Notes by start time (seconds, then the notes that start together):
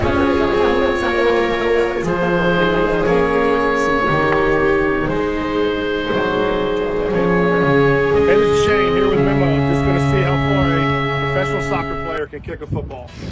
0.00 C#4 F4 G#4 C#5
0.53 C4
1.01 A#3 A#4
2.02 F3 G#4 C5
2.57 D#4
3.05 A#3 C#4 C#5
4.06 D#3 D#4 G4
5.07 G#3 G#4 C5
6.11 F#3
7.11 F3 C#4 C#5
7.62 C#3
8.14 G#3 D#5
8.68 C4
9.14 C#3 C#4 E5